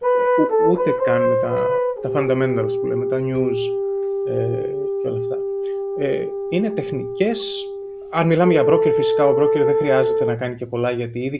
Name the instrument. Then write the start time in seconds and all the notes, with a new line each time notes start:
horn
0.01 B4
0.50 A4
0.76 B4
0.98 C5
1.48 B4
1.96 G4
8.42 A4